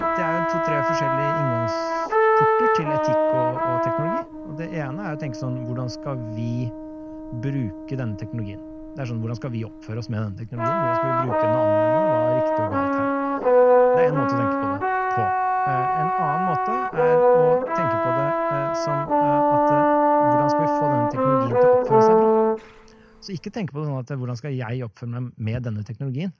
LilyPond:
\new Staff \with { instrumentName = "trombone" } { \time 4/4 \tempo 4 = 85 e'2. a'4 | dis'4 e'4 dis'2~ | dis'1~ | dis'2. e'4 |
dis'2 cis'4 b4 | cis'4 fis'2. | b4 e'2 d'4~ | d'2 c'8 b8 a4 | }